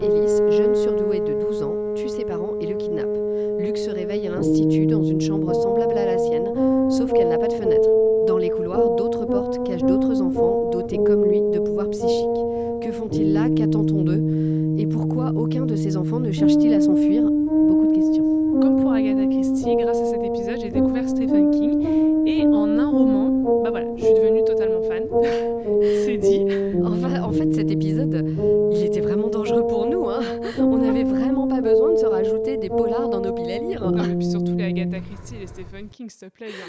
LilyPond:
\new Staff \with { instrumentName = "tuba" } { \time 4/4 \tempo 4 = 55 gis1 | dis4 ais4 c'8 ais8 a4 | ais8 b8 c'8 ais8 gis4 ais4 | dis2. d'4 |
dis'4 c'4 ais4 c'8 d'8 | dis'8 d'8 c'8 ais8 a4 ais8 gis8 | g8 f8 dis4 gis4 ais4 | c'4 a4 ais4 f4 | }